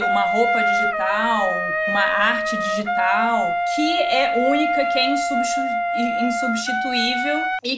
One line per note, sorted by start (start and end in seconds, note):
0.00 0.92 F5
0.92 2.83 D#5
2.85 6.65 F5
6.65 7.59 F#5